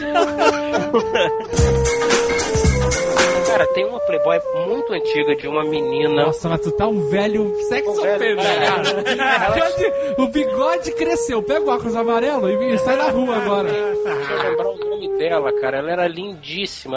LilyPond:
\new Staff \with { instrumentName = "horn" } { \time 4/4 \tempo 4 = 122 d'2 a'4 ais'4~ | ais'4 a'8 b'8 c''2 | d''4 c''8 ais'8 a'4 ais'4~ | ais'4 gis'2.~ |
gis'2. cis''4~ | cis''4 c''4 ais'4 gis'4 | ais'4 c''2 gis'4~ | gis'4 ais'4 gis'8 g'8 gis'4 | }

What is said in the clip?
Cara, tem uma Playboy muito antiga de uma menina. Nossa, mas tu tá um velho sexo Um velho, cara. O bigode cresceu. Pega o óculos amarelo e, sai na rua agora. Deixa eu lembrar o nome dela, cara. Ela era lindíssima.